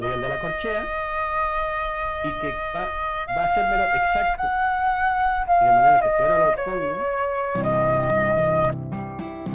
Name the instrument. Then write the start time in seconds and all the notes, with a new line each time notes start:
flute
0.00 D#5
3.27 F5
4.36 F#5
5.46 F5
6.00 D#5
6.56 C#5
7.62 D#5